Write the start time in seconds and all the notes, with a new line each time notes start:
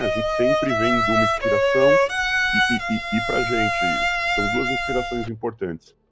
0.00 D#5
0.68 E5
1.41 C#5
2.09 F#5
2.79 F5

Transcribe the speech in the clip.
A gente sempre vem de uma inspiração e, e, e, e pra gente são duas inspirações importantes.